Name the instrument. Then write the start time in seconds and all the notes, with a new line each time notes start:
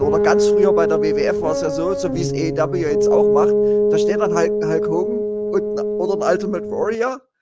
tuba
0.00 G#3
1.43 C#4
2.14 C#3
2.88 G#3